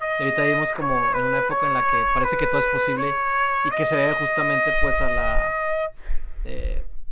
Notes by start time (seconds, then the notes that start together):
0.00 D#5
0.80 C#5
1.13 B4
1.50 C#5
2.24 B4
2.97 C#5
3.70 D#5